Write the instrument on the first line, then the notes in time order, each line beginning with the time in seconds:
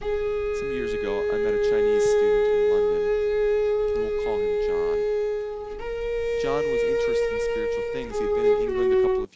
viola
0.01 G#4
5.78 A#4
8.10 G#4
8.67 F#4